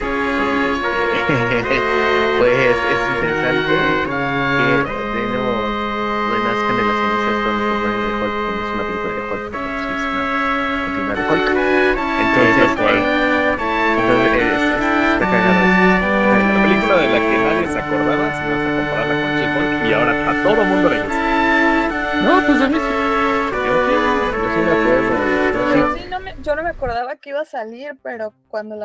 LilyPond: <<
  \new Staff \with { instrumentName = "oboe" } { \time 4/4 \tempo 4 = 74 cis''2 dis''4 cis''4 | fis''4 f''4 dis''2~ | dis''2.~ dis''8. e''16~ | e''4.~ e''16 fis''8 gis''8 a''4 g''16~ |
g''8. a''8 g''8 fis''8 g''8 a''4 g''16~ | g''4.~ g''16 fis''2~ fis''16~ | fis''2 a''4 fis''4 | e''4 d''4 cis''4 b'8 cis''16 d''16 | }
  \new Staff \with { instrumentName = "trumpet" } { \time 4/4 gis'4 ais'4 c''4 ais'4~ | ais'8 c''8 cis''4 c''2~ | c''2.~ c''8. cis''16~ | cis''4.~ cis''16 a'8 b'8 cis''4 d''16~ |
d''8. cis''4 a'4 d''4~ d''16~ | d''8. cis''4 a'2~ a'16~ | a'1 | cis''4 fis'8 gis'8 a'2 | }
  \new Staff \with { instrumentName = "cello" } { \time 4/4 f'2 fis'4 f'4 | fis'4 gis'2.~ | gis'1~ | gis'4.~ gis'16 fis'4 e'4 d'16~ |
d'8. e'4 d'8 e'8 fis'4 b16~ | b16 e'4. d'2~ d'16~ | d'2 e'4 d'4 | a'4 b'4 e'4 fis'8 d'8 | }
  \new Staff \with { instrumentName = "cello" } { \time 4/4 cis'4 ais4 a4 ais4 | dis4 cis4 gis2~ | gis2.~ gis8. cis'16~ | cis'4.~ cis'16 d'4 cis'4 b16~ |
b8. a4 d'4 fis4 g16~ | g8. a4 d2~ d16~ | d4 d'4 cis'4 d'4 | cis'4 b4 a4 d'8 b8 | }
>>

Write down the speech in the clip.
Entonces, este, pues es interesante que tenemos renazcan de las cenizas todos los personajes de Hulk, que no es una película de Hulk, pero sí es una continuidad de Hulk. Entonces, eh, Entonces, es- es- está cagado eso. Está cagado. La película de la que nadie se acordaba, sino hasta compararla con She-Hulk, y Ah, ahora a todo mundo le gusta. No, pues a mí sí. O sea, yo sí, yo sí me acuerdo. Yo sí. Yo sí no me, yo no me acordaba que iba a salir, pero cuando lo